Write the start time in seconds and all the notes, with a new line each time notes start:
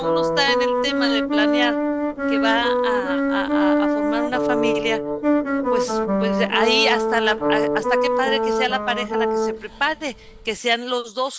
0.00 E3
0.45 B3
0.86 C#4
1.28 D4
2.16 C#4
2.61 B3
3.02 C#4
3.47 D4
4.31 D3
5.22 D4
5.44 C#4
5.62 B3
5.87 A3
6.06 G3
6.50 A3
7.39 D3
7.82 B3
8.23 A3
8.68 G#3
9.08 A3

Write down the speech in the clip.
uno está en el tema de planear que va a formar una familia, pues, pues ahí hasta la, hasta qué padre que sea la pareja la que se prepare, que sean los dos